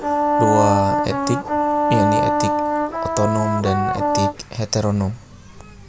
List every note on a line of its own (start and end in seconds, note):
0.00 1.08 D4
1.08 1.44 C#4
1.48 2.90 D4
2.90 3.63 E4
3.64 3.98 F#4
3.98 4.34 D4